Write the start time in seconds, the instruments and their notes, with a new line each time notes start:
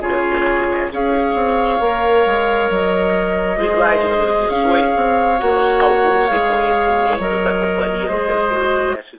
0.00 bassoon C#3, clarinet F4, oboe G#4, flute C#5
0.91 bassoon C#4, clarinet G#4, oboe C#5, flute F5
1.34 bassoon C4
1.80 bassoon A#3, clarinet A#4
2.26 bassoon G#3
2.70 bassoon F#3, flute D#5
3.57 bassoon G#3, clarinet G#4, oboe C5
4.49 bassoon C#4, oboe C#5, flute F5
4.95 bassoon C4
5.38 bassoon A#3, clarinet F#4, flute F#5
6.26 bassoon G#3, clarinet G#4, flute F5
7.18 bassoon F#3, clarinet A#4, flute D#5
8.07 bassoon G#3, clarinet G#4, oboe C5
8.51 clarinet F#4